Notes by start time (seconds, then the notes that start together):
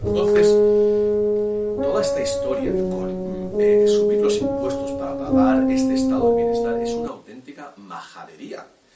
0.04 G#3
1.77 C#4
2.66 F#3
3.51 G#3
4.40 C#4
5.29 C4
6.19 A#3